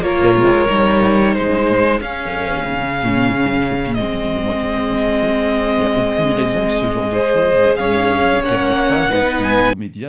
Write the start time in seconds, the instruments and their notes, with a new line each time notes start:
0.00 cello A#3, viola F4, violin A#4 C#5
0.35 cello G#3
0.69 cello G3, viola D#4
1.34 cello G#3, violin G#4 C5
2.00 cello C#4, viola C#4, violin F5
2.65 cello C#3
3.94 cello G#3, viola C4, violin D#5
7.12 viola G#4, violin C5
7.76 cello C#4, violin C#5 F5
8.43 cello A#3, viola C#4, violin F#5
9.09 cello B3, viola D#4, violin B4
9.43 violin G#5